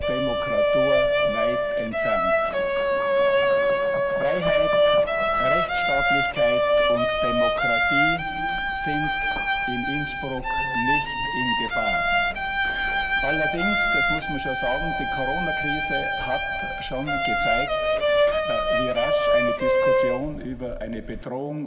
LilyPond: \new Staff \with { instrumentName = "violin" } { \time 4/4 \tempo 4 = 95 d''2. e''4 | cis''2. d''4 | e''4 f''4 d''4 dis''4 | f''4 g''2.~ |
g''8 a''4 ais''4 f''4 g''8~ | g''4. f''4 g''4.~ | g''2. f''4 | dis''8 d''8 dis''4 d''4 c''4 | }